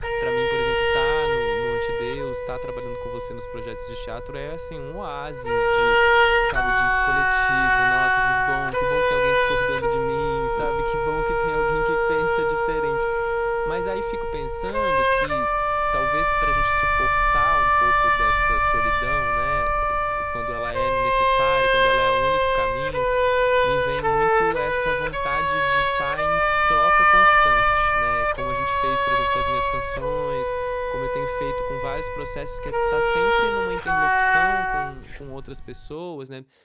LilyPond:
\new Staff \with { instrumentName = "oboe" } { \time 4/4 \tempo 4 = 55 ais'2 b'2~ | b'4 ais'4 fis'2 | b'4 ais'2.~ | ais'4. c''8 d''2~ |
d''2. c''4~ | c''4 b'4 a'8 b'8 cis''4 | d''2 cis''4. b'8~ | b'2 ais'4 fis'4 | }